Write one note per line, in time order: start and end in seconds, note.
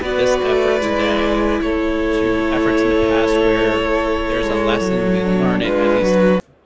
0.00 0.41 B3
0.00 0.81 F#4
0.00 1.60 B4
0.00 1.61 D5
0.42 0.80 A3
0.80 1.60 G#3
0.80 5.21 E4
1.61 4.41 A3
1.61 5.61 A4
1.61 5.61 C#5
4.42 4.80 G#3
4.80 5.60 F#3
5.23 6.40 D4
5.61 6.01 G#3
5.61 6.01 F4
5.61 6.40 B4
6.01 6.40 F#3
6.01 6.40 F#4